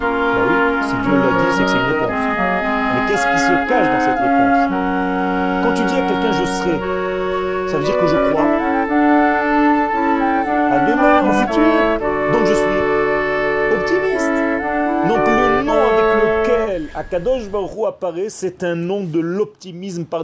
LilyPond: <<
  \new Staff \with { instrumentName = "flute" } { \time 4/4 \tempo 4 = 115 ais'2 cis''4 dis''4~ | dis''2 f''4 fis''4 | f''4 fis''2.~ | fis''4 cis''2 d''4 |
e''8 fis''16 g''16 fis''4 a''4. g''8 | fis''4 g''8 fis''8 e''4 d''4~ | d''2. e''4 | fis''2 e''2 | }
  \new Staff \with { instrumentName = "oboe" } { \time 4/4 f'2 ais'2 | gis'1~ | gis'4 ais'2.~ | ais'2. b'4 |
a'1~ | a'4 d''8 b'8 cis''4 a'4~ | a'1~ | a'4 d''4 cis''2 | }
  \new Staff \with { instrumentName = "clarinet" } { \time 4/4 cis'1 | c'8 ais8 c'4 cis'4 dis'4 | cis'1~ | cis'4 fis'2. |
e'4 d'2 e'4 | d'2 e'4 fis'4~ | fis'2. e'4 | d'8 e'8 fis'8 g'8 a'2 | }
  \new Staff \with { instrumentName = "bassoon" } { \time 4/4 ais4. gis8 fis8 f8 fis8 dis8 | gis8 fis8 gis4 cis'4 c'4 | cis'4 fis2.~ | fis2. b8 cis'8 |
d'8 cis'8 d'2 cis'4 | d'8 cis'8 b8 g8 a4 d4~ | d2. cis'4 | d'4 d4 a2 | }
>>